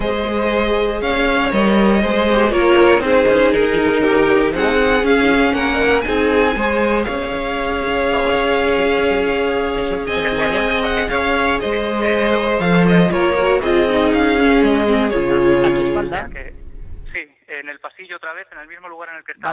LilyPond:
<<
  \new Staff \with { instrumentName = "violin" } { \time 4/4 \tempo 4 = 119 dis''2 f''4 dis''4~ | dis''4 cis''4 c''4 ais'4~ | ais'4 fis''4 f''4 fis''4 | gis''2 f''2~ |
f''1 | gis''4. fis''8 f''4 dis''4~ | dis''4 f''8 dis''8 cis''4 dis''4 | f''4 dis''4 cis''2 | }
  \new Staff \with { instrumentName = "violin" } { \time 4/4 c''2 cis''2 | c''4 ais'4 gis'2 | g'4 gis'2 ais'4 | gis'4 c''4 cis''2~ |
cis''1 | dis''2 cis''4 c''4~ | c''2 ais'4 gis'4~ | gis'1 | }
  \new Staff \with { instrumentName = "viola" } { \time 4/4 gis'2. ais'4 | gis'8 g'8 f'4 dis'2~ | dis'2 cis'2 | dis'4 gis'2.~ |
gis'1~ | gis'1~ | gis'4 a'4 f'8 fis'8 f'8 dis'8~ | dis'8 cis'4 c'8 f'2 | }
  \new Staff \with { instrumentName = "cello" } { \time 4/4 gis2 cis'4 g4 | gis4 ais4 c'8 cis'8 dis'4~ | dis'4 c'4 cis'4 ais4 | c'4 gis4 cis'2~ |
cis'1 | c'2 cis'4 gis4~ | gis4 f4 ais4 c'4 | cis'4 gis4 cis2 | }
>>